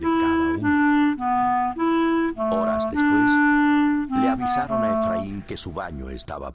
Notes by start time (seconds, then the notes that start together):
0.00 E4
0.59 D4
1.16 B3
1.75 E4
2.35 A3
2.92 D4
4.07 C4
4.37 B3
4.67 A3